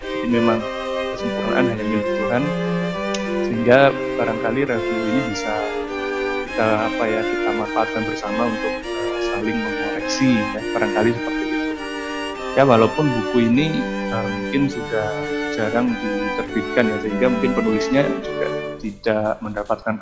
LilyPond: <<
  \new Staff \with { instrumentName = "violin" } { \time 4/4 \tempo 4 = 102 c''8 d''8 dis''4 d''4 c''4 | d''2 c''2 | f''2 g''4 gis''8 g''8 | f''4 g''4 gis''4 ais''8 gis''8 |
g''4 gis''4 ais''4 g''4 | ais''4 a''2 g''4~ | g''4 fis''2 g''4 | fis''4 e''2 d''4 | }
  \new Staff \with { instrumentName = "violin" } { \time 4/4 g'8 b'8 c''4 b'4 c''4~ | c''4 b'4 g'2 | c''4 ais'8 gis'8 g'4 c''4~ | c''8 ais'4. c''4 d''4 |
ais'4 c''4 ais'2~ | ais'4 dis''4 d''4 b'4~ | b'4 a'2 b'4 | fis'4 b'4 a'8 g'8 fis'4 | }
  \new Staff \with { instrumentName = "viola" } { \time 4/4 dis'8 f'8 g'4. f'8 dis'8 f'16 g'16 | gis'4 g'8 f'8 dis'2 | f'8 dis'8 d'2 dis'4 | f'4 dis'2 f'4 |
dis'2 f'4 dis'4 | g'2 fis'4 d'4~ | d'1~ | d'2 cis'4 a4 | }
  \new Staff \with { instrumentName = "cello" } { \time 4/4 dis'8 d'8 c'4 g4 gis8 g8 | f4 g4 c2 | a4 ais4 b4 c'4 | d'4 dis'4 c'4 ais4 |
dis'8 d'8 c'4 d'4 dis'4 | d'4 c'4 d'4 g4~ | g4 d4 d'8 cis'8 b4 | a4 g4 a4 d4 | }
>>